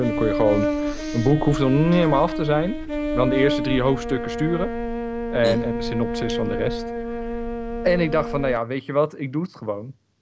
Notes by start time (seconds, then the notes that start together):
0.00 D4
0.97 D#4
2.87 D4
3.81 A#3